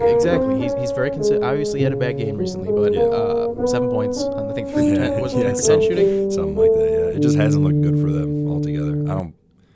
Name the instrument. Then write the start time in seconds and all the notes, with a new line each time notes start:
tuba
0.00 A#3
0.31 C4
0.59 C#4
1.17 G#3
1.79 C#3
2.38 F#3
2.65 G#3
2.96 A#3
3.58 B3
4.16 C#4
4.73 D4
5.04 C#4
5.32 B3
5.63 A3
5.95 G3
6.55 A3
7.14 D3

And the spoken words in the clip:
you know? Exactly. He's he's very consistent. Obviously, he had a bad game recently, but Yeah. uh, seven points on I think three Yeah, ten. Was it yeah, three for ten shooting? Something like that. Yeah, it just hasn't looked good for them altogether. I don't.